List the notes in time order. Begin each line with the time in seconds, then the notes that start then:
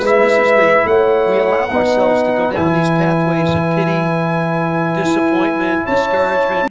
0.00 G#3 E4 B4 E5
0.84 A3 C#5 F#5
1.69 B3 D#4 B4
2.54 E3 E4 G#5
5.02 E4
5.85 C#4 C#5 A5